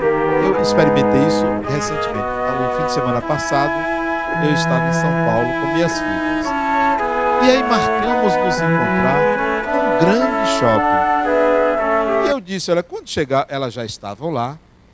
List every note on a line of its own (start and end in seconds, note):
0.00 0.54 D#3
0.00 0.27 A#3
0.00 0.54 G4
0.00 0.52 A#4
0.29 0.42 B3
0.42 0.50 C#4
0.50 1.57 B3
0.50 1.62 D#4
0.50 1.59 G#4
0.56 1.63 G#2
1.62 1.88 G#3
1.62 2.13 G#4
1.62 6.42 B4
1.62 3.21 D#5
1.88 2.15 A#3
2.13 3.20 B3
2.13 3.20 F#4
3.20 8.02 E4
3.20 4.27 E4
3.20 6.43 G#5
4.34 5.36 E3
5.36 5.90 E4
5.92 6.45 D#4
6.42 6.99 C#4
6.42 6.96 C#5
6.42 6.97 A5
6.97 7.49 B3
6.97 7.52 G#4
6.97 7.51 G#5
7.49 8.02 A3
7.49 8.05 C#5
7.49 8.56 F#5
8.04 8.57 B3
8.04 8.58 D#4
8.04 10.20 B4
8.56 8.81 E3
8.56 9.11 E4
8.56 9.63 G#5
8.81 9.08 F#3
9.11 9.38 G#3
9.11 9.35 B3
9.35 9.64 A3
9.35 9.62 C#4
9.64 10.15 B3
9.64 10.17 D4
9.64 10.71 E5
10.15 10.69 C#4
10.15 10.71 E4
10.15 11.24 A4
10.71 11.78 D4
10.71 11.23 D4
10.71 11.26 F#5
11.23 11.77 B3
11.23 11.77 G#4
11.23 12.32 E5
11.78 12.31 A3
11.78 12.32 C#4
11.78 12.05 A4
12.07 12.32 G4